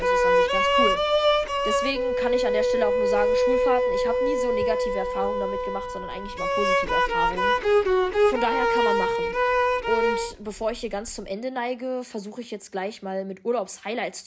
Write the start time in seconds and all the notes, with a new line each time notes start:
0.00 B4
0.48 C#5
0.96 D5
1.47 C#5
1.94 B4
6.36 C#5
6.87 B4
7.08 A#4
7.36 B4
7.63 G#4
7.85 F#4
8.13 G#4
8.35 A#4
9.32 B4
9.82 A#4